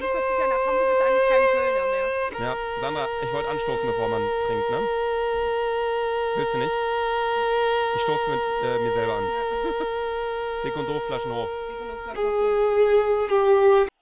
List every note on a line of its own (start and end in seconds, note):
0.00 2.31 C5
2.33 12.14 A#4
12.15 13.29 G#4
13.29 13.87 G4